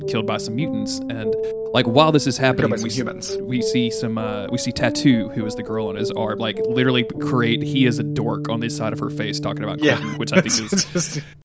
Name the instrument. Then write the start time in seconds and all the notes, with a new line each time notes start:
tuba
0.00 G3
0.59 C4
1.22 A3
1.81 B3
2.38 G3
2.99 F#3
3.27 G3
3.56 A3
4.18 B3
4.46 C#4
4.77 D4
5.09 C#4
5.39 B3
5.67 A3
5.96 G3
6.54 A3
7.14 D3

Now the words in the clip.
killed by some mutants. And like while this is happening, we, humans. we see some uh, we see Tattoo, who is the girl on his arm, like literally create he is a dork on the side of her face talking about Yeah. Quentin, which I think is. Just-